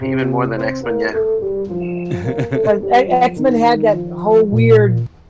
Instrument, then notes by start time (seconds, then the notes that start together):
tuba
0.00 C3
0.57 C4
0.83 A#3
1.13 A3
1.40 G3
1.69 F3
2.24 A#3
2.51 A3
2.81 G3
3.07 F3
3.36 D#3
3.92 F3
4.50 A#2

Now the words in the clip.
Even more than X Men. Yeah. Because X Men had that whole weird